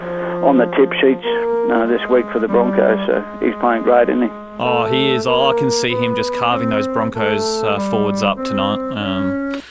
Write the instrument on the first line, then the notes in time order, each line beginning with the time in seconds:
bassoon
0.00 F3
1.22 A#3
1.83 G#3
2.47 G3
3.10 G#3
4.62 A3
5.24 A#3
5.88 B3
6.49 C4
7.13 A3
7.74 G3
8.35 C4
8.99 C#4